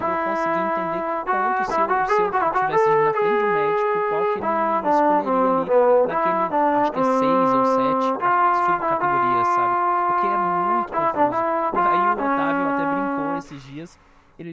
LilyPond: \new Staff \with { instrumentName = "trombone" } { \time 4/4 \tempo 4 = 143 e'2. fis'4 | e'8 fis'8 gis'8 fis'16 e'16 fis'8 a'4 gis'8~ | gis'2~ gis'8 e'4 d'8~ | d'8 c'4 b4 e'4 d'8~ |
d'8 c'2. f'8~ | f'4 e'8 f'2~ f'8~ | f'2 e'8 d'8 e'4 | f'4 cis'2. | }